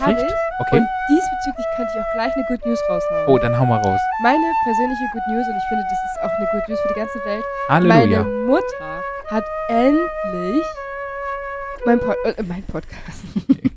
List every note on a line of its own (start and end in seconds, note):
0.00 0.50 E5
0.50 1.52 F#5
1.54 2.57 E5
2.61 3.61 D5
3.61 4.11 F#5
4.11 4.87 A5
4.87 5.13 G#5
5.14 6.15 F#5
6.15 6.66 E5
6.69 6.94 D5
6.94 8.21 C#5
8.21 8.71 B4
8.71 9.22 C#5
9.23 10.75 D#5
10.75 11.77 C#5
11.80 12.31 B4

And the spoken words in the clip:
Habe ich. Okay. Und diesbezüglich könnte ich auch gleich eine Good News raushauen. oh, dann hau mal raus. Meine persönliche Good News, und ich finde, das ist auch eine Good News für die ganze Welt. Halleluja. Meine Mutter hat endlich mein, Pod äh, mein Podcast,